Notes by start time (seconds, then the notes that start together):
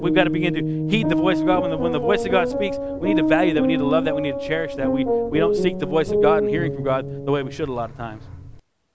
0.00 D#3
1.02 D#4
1.55 C#4
1.78 B3
2.02 A#3
2.28 B3
2.50 C#4
3.04 D#4
3.57 C4
4.04 C#4
4.82 C4
5.06 A#3
5.34 G#3
5.56 F#3
6.07 G#3
6.57 C#3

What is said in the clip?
We've got to begin to heed the voice of God. When the, when the voice of God speaks, we need to value that. We need to love that. We need to cherish that. We, we don't seek the voice of God and hearing from God the way we should a lot of times.